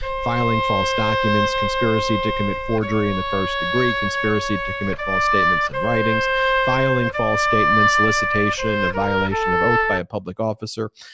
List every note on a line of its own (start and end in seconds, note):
0.02 2.81 C5
2.81 4.95 C#5
4.97 5.69 D5
5.72 7.13 C5
7.13 8.56 D5
8.57 8.93 C5
8.93 9.29 A#4
9.31 10.00 A4